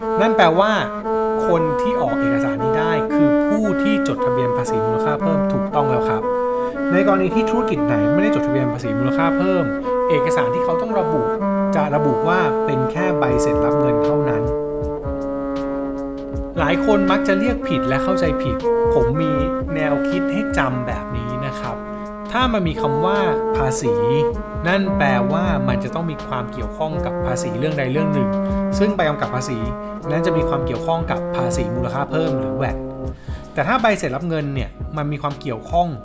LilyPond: \new Staff \with { instrumentName = "bassoon" } { \time 4/4 \tempo 4 = 58 a8 gis8 a8 b8 cis'8 a8 d'8 cis'8 | b8 a8 g8 a8 b8 cis'8 a8 d'8~ | d'8 cis'4 b4 a8 g8 a8~ | a8 d2 cis4. |
cis'4 c'4 ais8 c'8 cis'4 | gis2 a4 ais8 gis8 | g4 gis4 f4 g4 | gis4 e4 f4 c4 | }